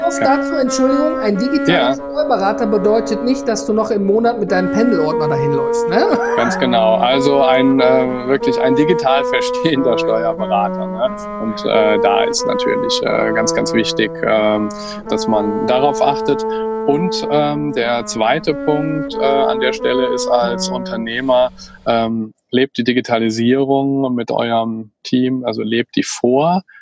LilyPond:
\new Staff \with { instrumentName = "bassoon" } { \time 4/4 \tempo 4 = 91 cis'4 c'4 cis'4 cis4~ | cis2~ cis8. cis'4 ais16~ | ais4.~ ais16 fis4 b4 ais16~ | ais16 gis8 ais4 b4 e4 fis16~ |
fis8. gis4 ais4 b4 e16~ | e4.~ e16 gis4 a4~ a16~ | a2. gis4 | cis'4 a4 b4 fis4 | }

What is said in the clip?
dazu, Entschuldigung, ein digitaler ja. Steuerberater bedeutet nicht, dass du noch im Monat mit deinem Pendelordner dahin läufst, ne? Ganz genau. Also ein äh, wirklich ein digital verstehender Steuerberater. Ne? Und äh, da ist natürlich äh, ganz, ganz wichtig, äh, dass man darauf achtet. Und ähm, der zweite Punkt äh, an der Stelle ist als Unternehmer, ähm, lebt die Digitalisierung mit eurem Team, also lebt die vor,